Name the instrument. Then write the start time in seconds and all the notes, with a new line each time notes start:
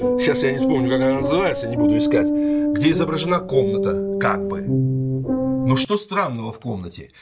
tuba
0.00 B3
0.58 C4
1.19 C#4
1.75 D4
2.92 F#3
3.49 G3
4.66 C3
5.27 C4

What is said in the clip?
сейчас я не вспомню, как она называется, не буду искать, где изображена комната, как бы. Но что странного в комнате?